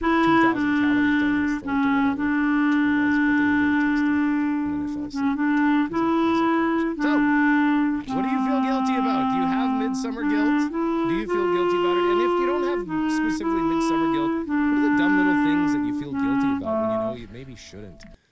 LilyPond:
\new Staff \with { instrumentName = "clarinet" } { \time 4/4 \tempo 4 = 112 e'4 d'2 cis'4 | d'1~ | d'4. cis'8 d'4 e'4~ | e'4 d'2 c'4~ |
c'2. d'4 | e'4 f'2. | dis'4 e'2 d'4~ | d'2 cis'4 a4 | }